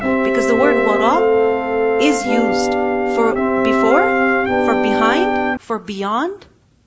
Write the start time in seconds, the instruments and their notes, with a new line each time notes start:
0.00 tuba C4, trombone C4, horn G4, trumpet E5
0.58 tuba A#3
1.12 tuba A3, horn A4, trumpet F5
2.23 tuba B3, trombone D4, horn G4
3.34 tuba C4, trombone C4, trumpet E5
3.90 trumpet F5
4.45 tuba B3, trombone D4, trumpet G5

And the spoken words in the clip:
Because the word wara is used for before, for behind, for beyond.